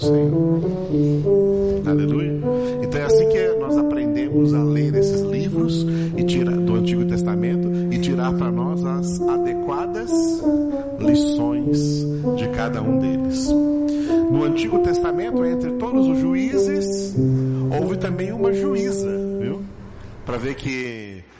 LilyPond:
\new Staff \with { instrumentName = "tuba" } { \time 4/4 \tempo 4 = 98 d8 e8 fis8 d8 g4 d4 | b4 a4 d'4 d4 | g4 e4 f2~ | f2. f'4~ |
f'8 e'8 d'8 cis'8 d'4 d4 | b4 c'4 d'4 e'4 | f'4 b4 c'4 g4 | c4 fis4 g2 | }